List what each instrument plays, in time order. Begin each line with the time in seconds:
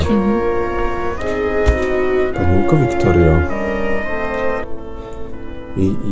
0.00 bassoon A#3, horn F4, viola A#4, trumpet C#5
1.17 bassoon C4, horn D#4, viola G#4, trumpet D#5
1.74 viola F#4
2.29 horn C#4, bassoon C#4, viola F4, trumpet F5
3.48 bassoon G3, viola A#4, trumpet D#5
4.03 bassoon A3, horn C4, viola C5